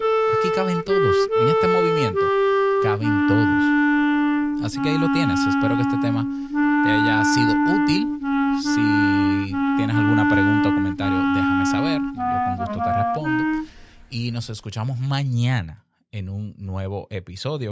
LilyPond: \new Staff \with { instrumentName = "clarinet" } { \time 4/4 \tempo 4 = 141 a'2 g'4 a'4~ | a'4 g'2 d'4~ | d'2. cis'4~ | cis'2.~ cis'16 d'8.~ |
d'2.~ d'16 cis'8.~ | cis'16 d'2 cis'4 d'8.~ | d'4.~ d'16 cis'2~ cis'16~ | cis'8 b4 ais16 gis16 ais4 dis'4 | }